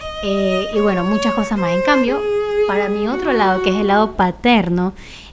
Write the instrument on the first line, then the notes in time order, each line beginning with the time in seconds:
violin
0.00 D#5
0.75 C#5
1.56 C5
2.06 G#4
3.11 F#4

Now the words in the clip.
eh, y bueno, muchas cosas más. En cambio, para mi otro lado, que es el lado paterno,